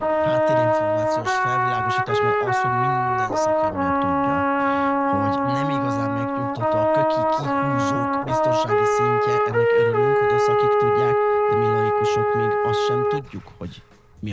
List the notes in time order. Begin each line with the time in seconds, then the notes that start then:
0.01 D#4
1.25 F#4
2.07 G#4
2.46 F#4
3.32 D#4
3.74 C#4
6.60 D#4
7.44 C#4
8.27 D#4
8.68 G#4
9.53 A#4
9.93 G#4